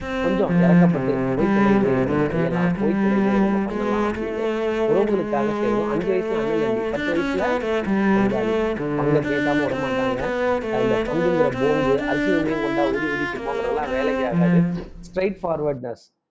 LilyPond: \new Staff \with { instrumentName = "cello" } { \time 4/4 \tempo 4 = 130 c'4 f4 c4 g4 | c8 d8 e8 f8 g2 | gis4 a2 gis4~ | gis4 a2 d'8 cis'8 |
b8 a8 g4 a4 d4 | d'4 c'4 b4 a4 | b4 c'4 d'4 e'4 | f'4 ais4 c'4 f4 | }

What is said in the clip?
கொஞ்சம் இறக்கப்பட்டு போய் தொலைது இதை நம்ம செய்யலாம் போய் தொலைது இதை நம்ம பண்ணலாம் அப்படின்னு உறவுகளுக்காக செய்யறதும் அஞ்சு வயசுல அண்ணன் தம்பி பத்து வயசுல பங்காளி. பங்கை கேட்காம விட மாட்டாங்க. இந்த பங்குங்கிற போங்கு அரிசி உமியும் கொண்டா ஊதி ஊதி திம்போங்கிறதெல்லாம் வேலைக்கு ஆகாது. ஸ்ட்ரைட் ஃபார்வர்ட்னஸ்